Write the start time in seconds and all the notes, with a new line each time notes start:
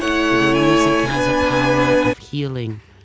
0.00 A3 E4 C#5 F#5
0.54 G#5
1.10 B3 D4 B4